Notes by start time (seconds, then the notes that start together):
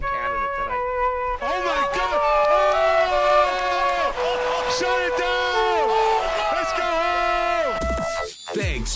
0.01 C#5
0.68 B4
1.39 C#5
2.10 D5
2.72 E5
3.10 D5
3.44 C#5
4.15 B4
5.53 A4
6.19 E5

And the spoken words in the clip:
Canada tonight. Oh my God! Oh! Shut it down! Oh, Let's go home! Thanks